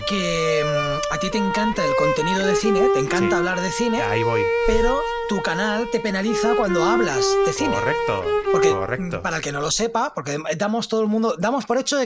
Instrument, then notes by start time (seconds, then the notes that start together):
violin
0.00 D5
1.31 A#4
1.76 C5
2.17 A#4
2.41 G#4
2.63 G4
3.09 F4
3.50 A#4
6.24 G#4
6.66 F4
7.12 G4
7.56 A#4
8.23 G#4
8.44 G4